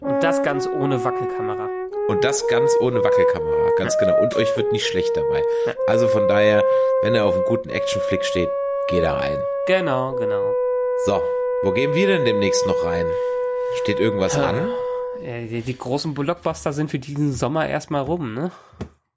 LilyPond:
\new Staff \with { instrumentName = "horn" } { \time 4/4 \tempo 4 = 125 cis'4 fis'2. | gis'4 ais'4 b'4 ais'4 | dis''4 cis''8 gis'8 ais'2 | c''1 |
cis''1~ | cis''4 b'2.~ | b'1~ | b'1 | }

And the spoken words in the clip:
Und das ganz ohne Wackelkamera. Und das ganz ohne Wackelkamera, ganz genau. Und euch wird nicht schlecht dabei. Also von daher, wenn er auf einem guten Actionflick steht, geh da rein. Genau, genau. So, wo gehen wir denn demnächst noch rein? Steht irgendwas an? Ja, die, die großen Blockbuster sind für diesen Sommer erstmal rum, ne?